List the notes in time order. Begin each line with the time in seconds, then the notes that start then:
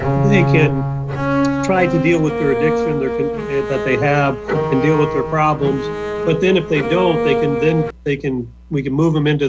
0.00 C#3
1.15 C#4
1.71 C4
2.26 A#3
3.37 G#3
4.53 D#3
5.65 G#3
6.80 A#3